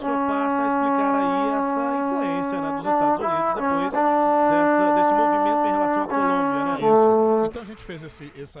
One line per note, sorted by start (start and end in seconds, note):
0.00 2.83 C#4
2.83 3.19 D4
3.21 3.56 E4
3.57 3.93 C#4
3.94 6.08 D4
6.10 6.79 C#4
6.79 7.51 A3